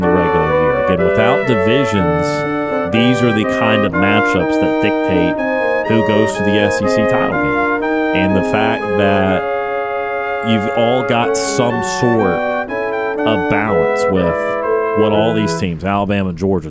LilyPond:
<<
  \new Staff \with { instrumentName = "trumpet" } { \time 4/4 \tempo 4 = 123 d''2 e''2 | fis''2 g''4 dis''4 | f''4 g''2 gis''4 | ais''4 gis''4 dis''4 f''4 |
g''4 gis''2 f''4~ | f''2. fis''4 | a''4 g''4 gis''8 g''8 fis''4 | e''4 d''4 c''4 b'4 | }
  \new Staff \with { instrumentName = "horn" } { \time 4/4 a'4 b'8 cis''8 d''4 cis''4 | d''2. c''4 | ais'2. c''4 | cis''4 c''2 ais'4~ |
ais'4 gis'4 c''4 cis''4~ | cis''1~ | cis''4 d''4 a'2 | b'2~ b'8 a'4 gis'8 | }
  \new Staff \with { instrumentName = "trombone" } { \time 4/4 fis'2 b'4 a'4~ | a'2 g'2 | f'4 dis'2.~ | dis'2 gis'4 f'4 |
dis'2 gis'2~ | gis'2. cis'4 | fis'2 e'4 d'4 | b4 e'2. | }
  \new Staff \with { instrumentName = "tuba" } { \time 4/4 d'8 cis'8 b4 g4 a4 | d4 d'8 c'8 b4 c'4 | d'4 dis'4. d'8 c'8 ais8 | gis8 g8 gis8 ais8 c'4 d'4 |
dis'4 c'4 gis4 cis'4~ | cis'2. a8 gis8 | fis4 b4 cis'4 d'4 | gis2 a4 e4 | }
>>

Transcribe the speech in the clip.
the regular year. Again, without divisions, these are the kind of matchups that dictate who goes to the SEC title game. And the fact that you've all got some sort of balance with what all these teams Alabama, Georgia,